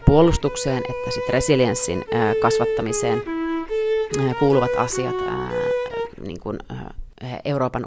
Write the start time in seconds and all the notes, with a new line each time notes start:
0.00 A#4
0.44 B4
2.06 A4
2.86 G#4
3.26 E4
3.69 A4
4.10 G#4
4.30 A#4
4.50 B4
4.92 F#4
5.49 B4
5.89 A#4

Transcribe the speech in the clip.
puolustukseen että sitten resilienssin kasvattamiseen kuuluvat asiat niin kuin, Euroopan